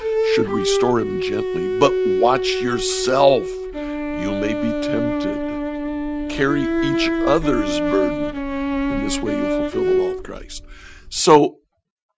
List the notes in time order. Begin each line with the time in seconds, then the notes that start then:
0.00 A4
0.47 G4
0.96 F#4
3.72 D4
6.47 E4
7.42 D4
8.33 C#4
9.25 D4
9.72 F#4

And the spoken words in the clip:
should restore him gently, but watch yourself. You may be tempted carry each other's burden. In this way, you'll fulfill the law of Christ. So